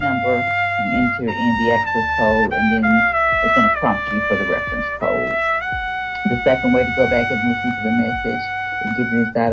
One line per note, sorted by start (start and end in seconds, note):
0.00 1.23 F5
1.27 1.86 A#5
1.86 2.48 A5
2.50 2.81 G5
2.82 3.12 F5
3.12 3.75 E5
3.75 5.00 D5
5.00 5.61 E5
5.61 9.36 F#5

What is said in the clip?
number you enter in the access code, and then it's going to prompt you for the reference code. The second way to go back and listen to the message and get it inside